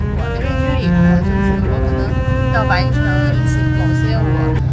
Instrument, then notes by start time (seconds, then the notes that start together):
cello
0.00 G#3
0.19 A#3
0.44 C4
0.81 F3
1.22 G3
1.67 C3
2.09 C4
2.92 D4
3.34 D#4
4.14 D#3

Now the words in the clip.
我的认知里头就是我可能要完成一些某些我